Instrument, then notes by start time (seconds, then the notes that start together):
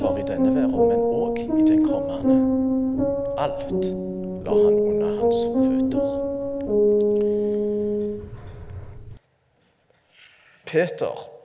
tuba
0.00 C#4
0.37 C4
0.75 A#3
1.48 D#4
1.85 C#4
2.23 C4
2.98 C#4
3.69 F#3
4.48 G#3
5.19 A#3
5.54 C4
5.93 C#4
6.67 G#3